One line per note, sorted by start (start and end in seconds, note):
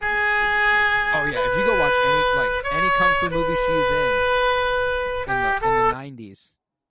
0.01 1.33 G#4
1.35 2.63 B4
2.63 3.29 C#5
3.31 5.27 B4
5.27 5.60 G4
5.61 5.93 A4